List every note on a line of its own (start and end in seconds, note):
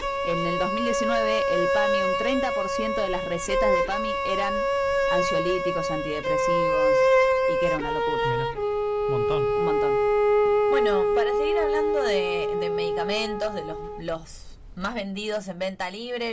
0.00 3.48 C#5
3.48 3.87 C5
3.90 6.23 C#5
6.23 7.79 C5
7.80 8.54 A#4
8.54 13.99 G#4